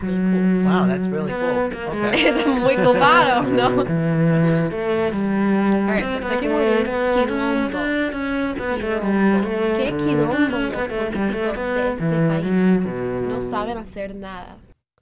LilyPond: \new Staff \with { instrumentName = "cello" } { \time 4/4 \tempo 4 = 140 fis2. b4 | ais8 gis8 ais4 b2 | b,4 e2 a4 | g2 c'8 b8 a4 |
b4 cis'4 d'4 cis'4 | b8 a8 g4 a4 d4 | d'8 cis'8 b8 a8 g8 a8 b4 | e4 fis4 b,2 | }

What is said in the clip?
really cool. wow, that's really cool. Okay. It's muy copado, no? All right, the second word is quilombo. Quilombo. ¿Qué quilombo los políticos de este país? No saben hacer nada.